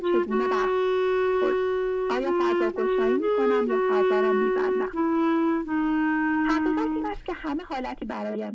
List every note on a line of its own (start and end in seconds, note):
0.00 0.24 F4
0.27 2.23 F#4
2.23 2.71 F4
2.73 3.19 F#4
3.19 3.66 G#4
3.66 4.88 F#4
4.93 5.64 E4
5.64 7.10 D#4